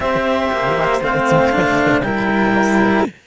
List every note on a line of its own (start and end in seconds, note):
0.00 0.50 C4
0.00 1.01 G4
0.00 2.04 C5
0.00 1.01 E5
0.52 1.00 A#3
1.00 2.02 A3
1.00 1.51 C4
1.00 2.01 F5
1.51 2.02 D4
2.01 3.04 G3
2.01 3.05 E4
2.01 3.05 A#4
2.01 3.02 G5